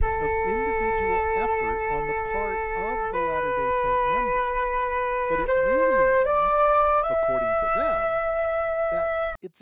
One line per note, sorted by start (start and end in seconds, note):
0.01 3.12 A4
3.12 5.46 B4
5.47 6.25 C5
6.25 7.03 D5
7.03 9.35 E5